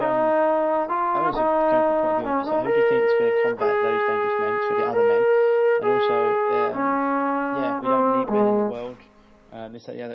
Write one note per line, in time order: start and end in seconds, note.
0.00 0.88 D#4
0.88 1.33 F4
1.35 2.24 D#4
2.24 2.45 C#4
2.45 2.65 D#4
2.65 3.54 A#4
3.60 4.93 G#4
4.93 5.82 A#4
5.82 6.72 G#4
6.72 7.82 C#4
7.82 8.27 C4
8.28 8.73 G#3